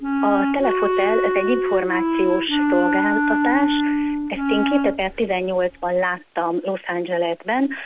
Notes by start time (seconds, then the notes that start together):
0.00 C#4
0.60 F#4
1.86 E4
2.47 D4
4.33 C#4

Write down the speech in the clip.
A Telefotel, ez egy információs szolgáltatás, ezt én 2018-ban láttam Los Angelesben,